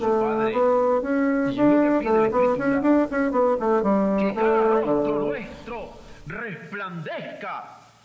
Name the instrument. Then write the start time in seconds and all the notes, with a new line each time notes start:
bassoon
0.00 A3
0.51 B3
1.01 C#4
1.56 D4
2.03 A3
2.31 B3
2.57 C#4
2.81 D4
3.11 C#4
3.31 B3
3.60 A3
3.82 G3
4.34 A3
4.83 D3